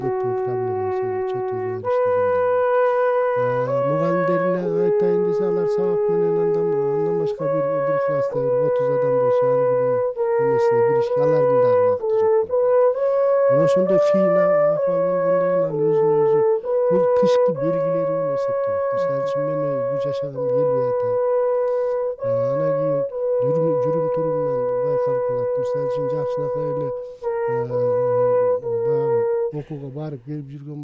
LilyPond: \new Staff \with { instrumentName = "horn" } { \time 4/4 \tempo 4 = 65 fis'2 b'2 | cis''4 gis'2. | cis''4 b'2 ais'4 | b'4 a'8 b'8 cis''4 d''4 |
cis''4 a'4 b'4 cis''4~ | cis''2 b'2 | cis''4 b'2.~ | b'4. ais'8 b'4 ais'4 | }